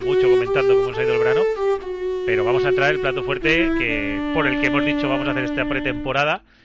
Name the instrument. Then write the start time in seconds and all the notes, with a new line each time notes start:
viola
0.01 F#4
0.44 G4
0.93 A4
1.55 G4
1.81 F#4
3.41 E4
3.87 D4